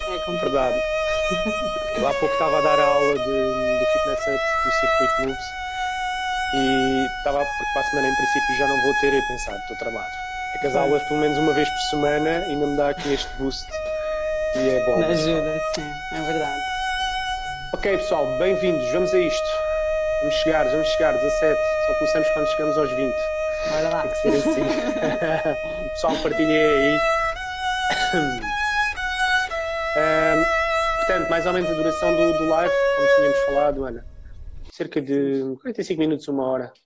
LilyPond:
\new Staff \with { instrumentName = "violin" } { \time 4/4 \tempo 4 = 57 dis''2 cis''4 dis''4 | e''4 fis''2 gis''4~ | gis''4 fis''2.~ | fis''4 dis''2 fis''4~ |
fis''4 dis''2.~ | dis''1~ | dis''4 e''4 fis''4 gis''8 fis''8 | e''2 dis''4 cis''4 | }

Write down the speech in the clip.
É É complicado. verdade. Eu há pouco estava a dar a aula de, do Fitness Hut, do Circuito Moves, e estava, porque para a semana em princípio já não vou ter, e a pensar, estou tramado. É que as aulas, pelo menos uma vez por semana, ainda me dá aqui este boost, e é bom. Ajuda, sim, é verdade. Ok, pessoal, bem-vindos. Vamos a isto. Vamos chegar, vamos chegar, 17. Só começamos quando chegamos aos 20. Bora lá. Tem que ser assim. Pessoal, partilhei aí. Um, portanto, mais ou menos a duração do, do live, como tínhamos falado, Ana, cerca de 45 minutos, uma hora.